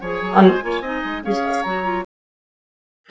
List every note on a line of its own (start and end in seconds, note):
0.00 0.21 F3
0.00 0.39 G#4
0.00 0.41 C#5
0.00 1.23 G#5
0.21 0.41 F#3
0.39 0.63 G#3
0.39 0.59 F#4
0.39 0.63 C5
0.62 0.80 A#3
0.62 0.82 F4
0.62 0.81 C#5
0.80 1.01 C4
0.80 1.22 D#4
0.80 1.22 D#5
1.04 1.22 G#3
1.22 1.63 C#4
1.22 1.64 G#4
1.22 2.05 C#5
1.22 1.62 F5
1.62 2.05 F#3
1.62 1.83 F#4
1.62 2.03 A#5
1.83 2.04 F4